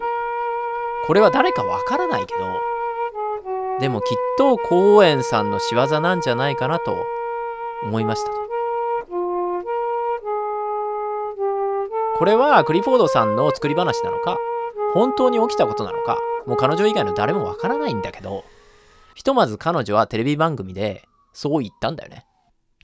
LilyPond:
\new Staff \with { instrumentName = "saxophone" } { \time 4/4 \tempo 4 = 106 ais'2 b'2 | ais'4. gis'8 fis'4 b'4 | ais'1~ | ais'2 gis'4 ais'4 |
f'4 ais'4 gis'2 | g'4 a'4 ais'4 c''4 | ais'2 gis'2 | ais'4 gis'2 ais'4 | }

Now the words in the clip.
これは誰かわからないけど、でもきっとコーエンさんの仕業なんじゃないかなと思いましたと。これはクリフォードさんの作り話なのか、本当に起きたことなのか、もう彼女以外の誰もわからないんだけど、ひとまず彼女はテレビ番組でそう言ったんだよね。